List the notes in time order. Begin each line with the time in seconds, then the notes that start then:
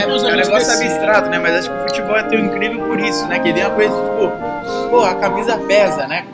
0.00 G#3 G#4 C5 F5
0.29 D5
0.54 D#4 A#4 D#5 G5
1.10 C4 G#4 G#5
1.64 C#4 C#5 F5
2.04 C5
2.22 D4 A#4
2.75 D#4 G4 G5
2.99 D4 F4
3.26 C4 D#4 C5
3.59 A#3
3.82 G#3 F5
4.39 A#3 D4 A#4
4.65 G#3 C4
4.90 G3 D4
5.47 D#4 D#5